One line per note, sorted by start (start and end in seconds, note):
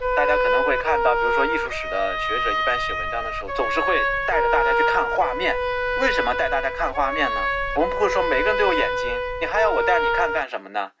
0.00 0.84 B4
0.84 1.69 A#4
1.69 3.43 D#5
3.47 4.31 C#5
4.31 5.18 A#4
5.20 6.93 B4
6.93 7.79 C#5
7.79 9.53 B4
9.54 10.41 A#4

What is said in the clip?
大家可能会看到，比如说艺术史的学者一般写文章的时候，总是会带着大家去看画面。为什么带大家看画面呢？我们不会说每个人都有眼睛，你还要我带你看干什么呢？